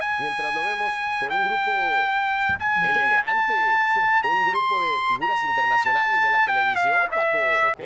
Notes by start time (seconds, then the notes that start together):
0.00 G#5
1.30 G5
2.59 G#5
3.26 A5
4.23 A#5
4.54 C6
5.21 A#5
5.84 A5
6.48 G5
6.75 F5
7.11 E5